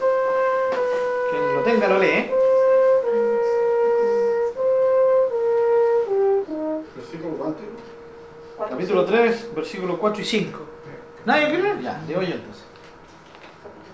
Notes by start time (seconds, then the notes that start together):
0.00 C5
0.75 B4
2.28 C5
3.03 A#4
4.55 C5
5.30 A#4
6.06 G4
6.48 D#4
6.84 A#4